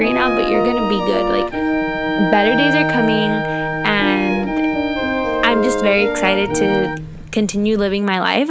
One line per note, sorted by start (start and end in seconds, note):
0.00 0.51 B3
0.00 0.76 F4
0.00 1.00 D#5
0.00 0.50 G#5
0.51 1.50 A#3
0.51 1.51 A#5
0.76 1.01 D#4
1.00 1.50 F4
1.00 1.49 D5
1.51 3.99 D#4
1.51 2.49 D#4
1.51 4.95 A#4
1.51 3.97 G5
2.49 3.98 D#3
3.97 4.46 D4
3.97 4.48 F4
3.97 4.46 G#5
4.46 4.71 D#4
4.46 5.97 D#4
4.46 5.45 G5
4.73 4.98 D4
4.95 5.23 C4
4.95 5.94 C5
5.23 5.48 A#3
5.48 5.96 G#3
5.48 6.47 F5
5.96 6.45 A#3
5.96 6.45 D4
5.96 6.99 A#4
6.45 6.97 D#3
6.45 6.94 A#3
6.45 6.99 G5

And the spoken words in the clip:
right now but you're gonna be good. Like better days are coming and i'm just very excited to continue living my life.